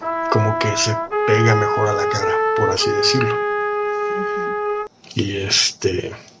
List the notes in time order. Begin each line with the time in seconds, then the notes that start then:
0.01 E4
1.10 G#4
2.20 A4
2.79 G#4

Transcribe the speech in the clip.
como que se pega mejor a la cara, por así decirlo. Y este